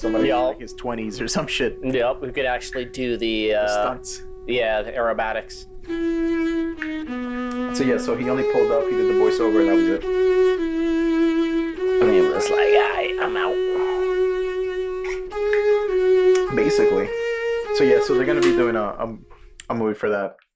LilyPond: \new Staff \with { instrumentName = "viola" } { \time 4/4 \tempo 4 = 102 e'4 fis'2.~ | fis'1~ | fis'2 e'4. dis'8 | b2 gis'4 fis'4 |
e'4 fis'4 e'2 | fis'4 gis'4 fis'2~ | fis'2 gis'4 fis'4 | gis'4 ais'4 gis'8. fis'16 f'4 | }